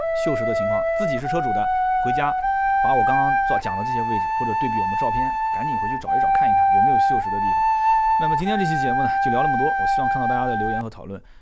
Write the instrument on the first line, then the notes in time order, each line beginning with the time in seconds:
flute
0.00 E5
1.21 F#5
2.41 G5
3.62 A5
6.05 G5
7.21 A5
8.44 G5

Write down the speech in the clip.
锈蚀的情况？自己是车主的，回家。把我刚刚照讲的这些位置，或者对比我们照片，赶紧回去找一找，看一看有没有锈蚀的地方。那么今天这期节目呢，就聊那么多。我希望看到大家的留言和讨论，